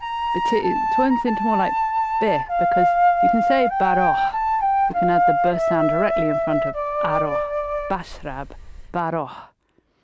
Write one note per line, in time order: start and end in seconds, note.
0.00 0.61 A#5
0.62 1.08 A5
1.08 1.24 A#5
1.25 2.47 A5
2.47 3.69 F5
3.69 4.30 G5
4.31 4.61 A5
4.61 4.91 G5
4.93 5.51 F5
5.51 6.73 E5
6.73 7.95 D5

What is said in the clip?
Beti- it turns into more like be because you can say baroh. You can add the b sound directly in front of aroh, bashrab, baroh.